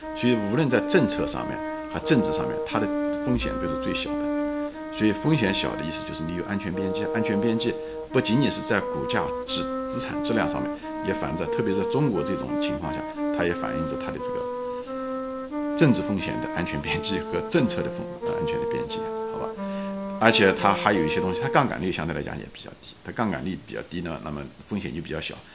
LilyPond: \new Staff \with { instrumentName = "bassoon" } { \time 4/4 \tempo 4 = 89 dis'4 d'4 dis'4 dis4 | d'4 c'4 d'4 dis'4~ | dis'2 dis2 | dis'4 b4 c'4 d'4 |
dis'4 ais4 c'8 d'8 dis'8 d'8 | c'4 b4 c'4 d'4 | dis'4 a4 f4 ais4 | a4 g4 a8 f8 ais4 | }